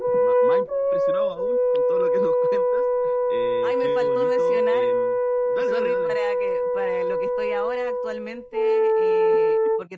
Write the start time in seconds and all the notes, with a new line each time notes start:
0.00 B4
0.68 C#5
1.36 B4
8.52 A4